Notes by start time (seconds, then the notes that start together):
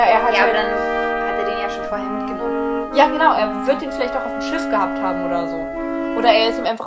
0.00 D#3 A#3 G4 D#5
1.88 G#3 C4 G#4
2.38 A#3 C#4
2.86 C4 D#4
3.34 G#3 C4
3.83 C#4 E5
4.78 C#3
5.71 C#4 E4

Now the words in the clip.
er hat Ja, aber halt. dann hat er den ja schon vorher mitgenommen. Ja, genau. Er wird den vielleicht auch auf dem Schiff gehabt haben oder so. Oder er ist ihm einfach